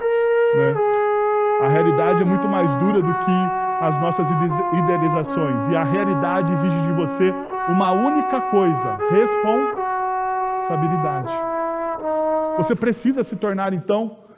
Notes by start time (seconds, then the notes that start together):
0.00 A#4
0.74 G#4
2.24 C#4
3.00 F#4
4.49 F4
5.24 C#4
7.50 F#4
8.99 G#4
9.76 F#4
11.23 E4
11.99 D#4